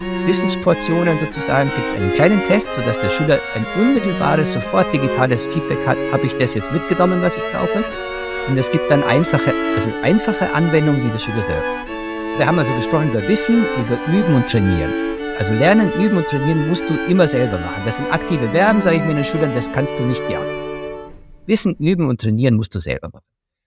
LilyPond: <<
  \new Staff \with { instrumentName = "violin" } { \time 4/4 \tempo 4 = 91 ais''4 gis''4 fis''4 f''4 | dis''8 f''8 fis''8 f''8 dis''2 | cis''2 e''2 | fis''4 d''4 e''4 fis''4~ |
fis''4 gis''4 a''2 | fis''4 g''2 fis''4 | a''4. g''8 fis''2 | e''2 d''2 | }
  \new Staff \with { instrumentName = "violin" } { \time 4/4 cis''4 c''4 ais'4 gis'8 ais'8 | c''4 cis''2 c''4 | gis'2 cis''2~ | cis''4 b'4 a'2~ |
a'4 b'4 cis''2 | a'4 b'4 a'2~ | a'2. b'4~ | b'4 a'2. | }
  \new Staff \with { instrumentName = "viola" } { \time 4/4 f'4 dis'4 cis'8 dis'8 f'8 fis'8 | gis'4 ais'2 gis'8 fis'8 | e'2 gis'4 a'4 | fis'2 e'4 d'4~ |
d'2 e'2 | d'2 e'4 d'4~ | d'4 e'4 d'2~ | d'4 cis'4 fis'2 | }
  \new Staff \with { instrumentName = "cello" } { \time 4/4 fis4 gis4 ais8 c'8 cis'4 | c'4 ais8 gis8 fis4 gis4 | cis2 cis'4 a4 | ais4 b4 cis'4 d'4~ |
d'4 b4 a2 | d'8 c'8 b4 cis'4 d'4~ | d'4 cis'4 d'8 cis'8 b8 a8 | g4 a4 d2 | }
>>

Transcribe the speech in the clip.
Wissensportionen sozusagen gibt es einen kleinen Test, sodass der Schüler ein unmittelbares, sofort digitales Feedback hat. Habe ich das jetzt mitgenommen, was ich brauche? Und es gibt dann einfache, also einfache Anwendungen, die der Schüler selber. Wir haben also gesprochen über Wissen, über Üben und Trainieren. Also Lernen, Üben und Trainieren musst du immer selber machen. Das sind aktive Verben, sage ich mir den Schülern, das kannst du nicht dir abnehmen lassen. Wissen, Üben und Trainieren musst du selber machen.